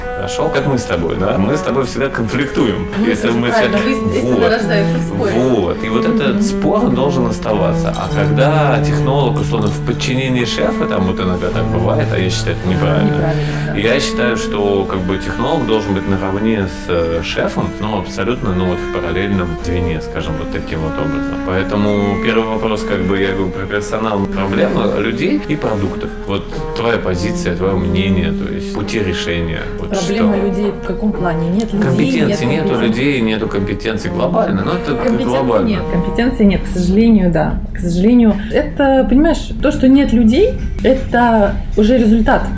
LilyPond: \new Staff \with { instrumentName = "double bass" } { \time 4/4 \tempo 4 = 52 b4 fis4 gis4 a4 | e8 gis8 a8 g8 f8 e8 d4~ | d4 a4 a,4 d4 | a4 d'2 e'4 |
f'4 ais8 c'8 cis'4 a4 | ais8 gis8 g4 gis4 dis8 f8 | g4 gis4 ais4 dis8 f8 | dis4 gis8 f8 ais4 dis4 | }